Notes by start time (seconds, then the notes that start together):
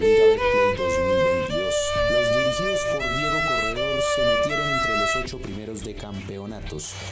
0.00 A4
0.37 B4
0.76 C5
1.49 D5
2.99 E5
3.76 D5
4.49 E5